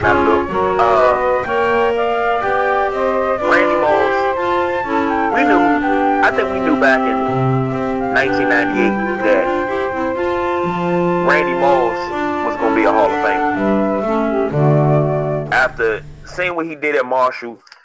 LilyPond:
<<
  \new Staff \with { instrumentName = "flute" } { \time 4/4 \tempo 4 = 124 cis''2 dis''4 g''4 | f''4 g''4 dis''4 d''4 | g''4 a''4. g''8 f''4 | g''4 e''2.~ |
e''8 f''8 g''2.~ | g''4 a''2.~ | a''2~ a''8 g''8 fis''4 | e''2 d''2 | }
  \new Staff \with { instrumentName = "saxophone" } { \time 4/4 gis'4 ais'4 b'4 cis''4 | d''2 c''4 b'4 | c''2 a'2 | g'1~ |
g'2 b'4 c''4~ | c''1~ | c''4 d''4 a'2 | b'4 a'8 g'8 fis'2 | }
  \new Staff \with { instrumentName = "clarinet" } { \time 4/4 f'4 fis'2 ais'4~ | ais'4 g'2 f'4 | g'4 f'4 e'4 d'4~ | d'4 c'2.~ |
c'4 d'4. e'16 f'16 e'8 f'8 | g'8 e'8 f'2.~ | f'2 e'4 d'4~ | d'4 cis'4 a2 | }
  \new Staff \with { instrumentName = "double bass" } { \time 4/4 cis'4 fis4 b4 ais4~ | ais4 b4 c'4 d'4 | e'4 f'4 cis'4 d'4 | b4 c'2 c4 |
c'4 b4 g4 c'8 d'8 | e'8 c'8 f'4 f2 | f'4 d'4 cis'4 d'4 | g4 a4 d2 | }
>>